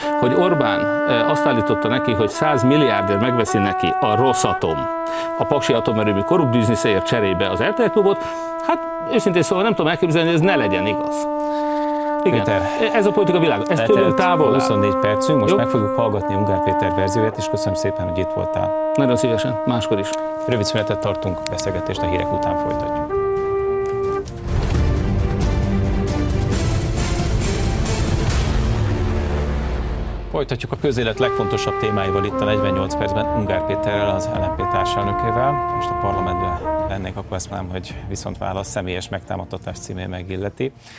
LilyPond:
\new Staff \with { instrumentName = "trombone" } { \time 4/4 \tempo 4 = 52 d'2 e'4 fis'4 | e'1~ | e'4 d'2. | c'2 d'4 dis'4~ |
dis'2. d'4 | g'4 f'2.~ | f'2. g'4 | c'8 d'8 dis'4 f'4.~ f'16 dis'16 | }